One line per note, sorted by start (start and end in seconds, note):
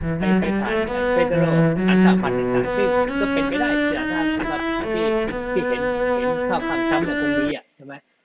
0.02 0.20 E3
0.20 0.42 F#3
0.45 0.65 G3
0.65 0.87 A3
0.87 1.31 B3
1.32 1.76 E3
1.76 2.20 F#3
2.20 2.64 B2
2.64 3.08 B3
3.08 3.52 C#4
3.52 3.95 D4
3.95 4.39 D#4
4.43 4.83 E4
4.83 5.27 A3
5.30 6.60 B3
6.60 7.04 E4
7.04 7.49 D4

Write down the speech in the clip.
ไปไปผ่านไอ้เฟเดอรัลศาลสหพันธ์ต่างๆ ซึ่งก็เป็นไม่ได้ศาลสหพันธ์ที่ที่เห็นเห็นข้าวข้างทรัมป์เนี่ยคงมีอะใช่ไหม